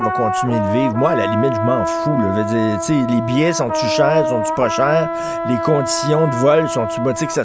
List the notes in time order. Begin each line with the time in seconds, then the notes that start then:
0.00 F#4
0.50 D#4
0.94 E4
3.68 D#4
4.62 E4